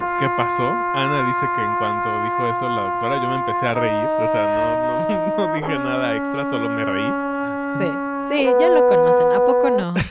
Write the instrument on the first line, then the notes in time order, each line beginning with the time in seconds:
trombone
0.00 F4
3.73 D#4
5.65 C#4
8.42 B3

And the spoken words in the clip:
qué pasó. Ana dice que en cuanto dijo eso la doctora, yo me empecé a reír. O sea, no, no, no dije nada extra, solo me reí. Sí, sí, ya lo conocen. ¿A poco no?